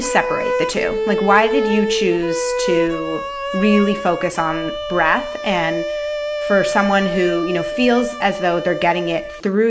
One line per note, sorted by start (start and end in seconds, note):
0.00 0.72 B4
0.74 2.19 A4
2.21 2.89 B4
2.89 4.34 C#5
4.35 9.40 D5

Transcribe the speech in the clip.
separate the two? Like, why did you choose to really focus on breath and for someone who, you know, feels as though they're getting it through